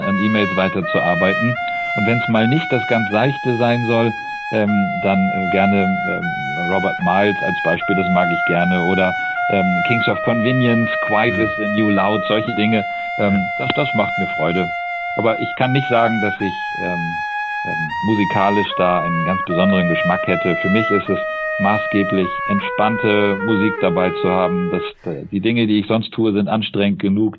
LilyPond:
\new Staff \with { instrumentName = "trumpet" } { \time 4/4 \tempo 4 = 77 cis''4 dis''4 f''4 fis''4 | gis''2 f''2 | fis''4 gis''4 f''4 fis''4 | f''4 dis''2. |
f''1 | fis''4 gis''2 ais''4 | cis''4 dis''4 e''4 dis''4~ | dis''8 cis''8 b'4 ais'8 gis'4. | }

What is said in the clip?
an E-Mails weiterzuarbeiten. Und wenn es mal nicht das ganz Seichte sein soll, ähm, dann äh, gerne ähm, Robert Miles als Beispiel, das mag ich gerne, oder ähm, Kings of Convenience, Quiet mhm. is the New Loud, solche Dinge. Ähm, das, das macht mir Freude. Aber ich kann nicht sagen, dass ich ähm, ähm, musikalisch da einen ganz besonderen Geschmack hätte. Für mich ist es maßgeblich entspannte Musik dabei zu haben. Das, die Dinge, die ich sonst tue, sind anstrengend genug.